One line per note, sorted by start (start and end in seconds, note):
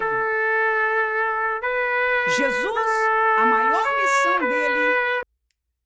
0.00 1.62 A4
1.62 2.72 B4
2.75 3.84 A4
3.84 4.39 C#5
4.40 5.23 B4